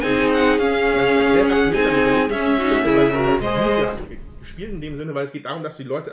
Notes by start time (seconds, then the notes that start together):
0.00 C4 D#4 G#4 G#5
0.33 F#5
0.58 C#4 F5
1.46 F#5
1.72 C4 D#4 G#5
2.29 C#4 E5
2.57 D#4 F#4
2.83 C#3 E4 G#4
3.12 F#4 A#4
3.39 G#3 G#4 C5 D#5